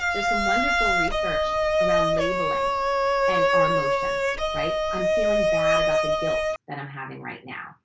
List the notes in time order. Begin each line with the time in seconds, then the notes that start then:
0.00 F5
1.11 D#5
2.19 C#5
4.38 D#5